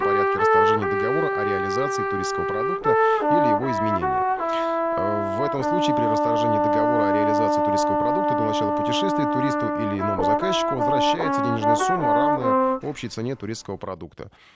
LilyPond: \new Staff \with { instrumentName = "trombone" } { \time 4/4 \tempo 4 = 150 g'4 a'4 g'2~ | g'2. a'4 | d'4 e'4 fis'4 e'4~ | e'2 d'2~ |
d'1~ | d'1~ | d'4 e'8 d'8 e'4 d'4 | cis'4 d'8 fis'8 d'4 c'4 | }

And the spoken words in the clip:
порядке расторжения договора о реализации туристского продукта или его изменения. В этом случае при расторжении договора о реализации туристского продукта до начала путешествия туристу или иному заказчику возвращается денежная сумма, равная общей цене туристского продукта.